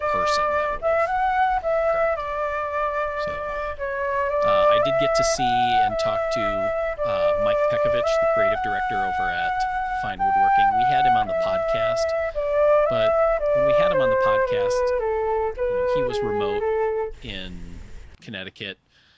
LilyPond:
\new Staff \with { instrumentName = "flute" } { \time 4/4 \tempo 4 = 112 d''4. e''8 fis''4 e''4 | d''2. cis''4 | d''4 e''4 fis''4 e''4~ | e''4 d''2 e''4 |
fis''2. g''4 | fis''4 e''2 d''4 | e''4 d''4 c''4 b'4 | a'4 b'4 gis'4 a'4 | }